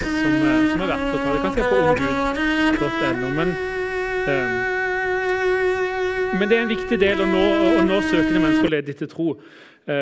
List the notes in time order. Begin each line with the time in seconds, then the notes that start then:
0.03 D#4
0.78 C#4
1.58 B3
1.98 C#4
2.35 D#4
2.76 E4
3.13 F#4
7.10 E4
7.86 D#4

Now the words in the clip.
som, eh, som, er verdt å ta. Du kan se på omgud.no. Men, men, det er en viktig del å nå, å nå søkende mennesker og lede til tro.